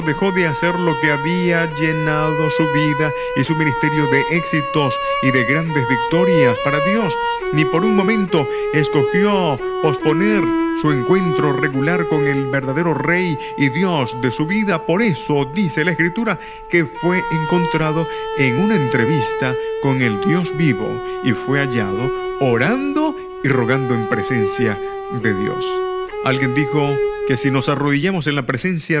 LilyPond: \new Staff \with { instrumentName = "violin" } { \time 4/4 \tempo 4 = 69 ais'2 b'2 | ais'4 cis''4. ais'8 b'8 cis''8 | ais'8 fis'4 gis'4. fis'8 e'8~ | e'8 fis'4 gis'4 a'4.~ |
a'2.~ a'8 ais'8~ | ais'8 a'2~ a'8 g'8 fis'8~ | fis'2. g'4~ | g'4 fis'4 gis'2 | }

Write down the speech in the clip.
dejó de hacer lo que había llenado su vida y su ministerio de éxitos y de grandes victorias para Dios. Ni por un momento escogió posponer su encuentro regular con el verdadero Rey y Dios de su vida. Por eso dice la Escritura que fue encontrado en una entrevista con el Dios vivo y fue hallado orando y rogando en presencia de Dios. Alguien dijo que si nos arrodillamos en la presencia